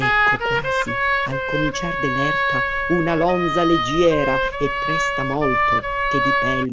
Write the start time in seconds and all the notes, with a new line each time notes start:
0.00 G#4
0.40 A#4
0.63 C5
0.86 C#5
1.31 C5
1.72 C#5
3.27 D#5
4.10 C5
4.51 C#5
5.40 D5
5.82 C#5